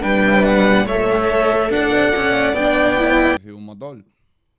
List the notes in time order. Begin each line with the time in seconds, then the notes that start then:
0.00 G3 D4 B4 G5
0.44 F#5
0.85 A3 A4 C#5 E5
1.70 D4 D5 F#5
2.15 C#4
2.53 B3 D4 G5
2.98 E4